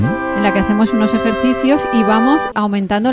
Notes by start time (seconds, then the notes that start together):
0.00 C3 E4 G4 C5
0.81 C4 G4 C5
0.88 E5
1.67 B3 D5 G5